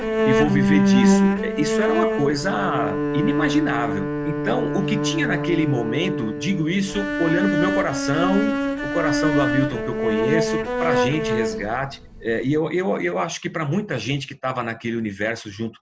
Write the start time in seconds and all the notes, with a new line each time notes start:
0.00 A3
0.46 G3
1.37 A3
2.33 D3
6.94 D4
7.88 C#4
8.77 D4
9.73 A3
10.65 B3
11.12 A3